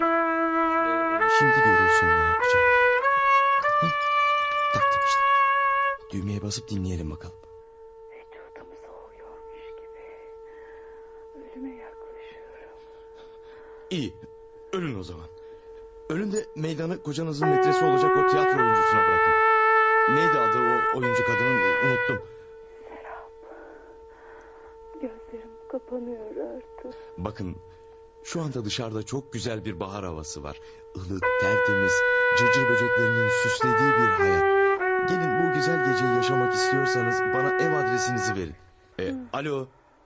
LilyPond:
\new Staff \with { instrumentName = "trumpet" } { \time 4/4 \tempo 4 = 50 e'4 a'4 b'8 cis''8 d''4 | cis''4 a'2.~ | a'1~ | a'2~ a'8 fis'4 a'8~ |
a'4. b'4 a'4.~ | a'1~ | a'2 b'2 | a'8 g'8 fis'2. | }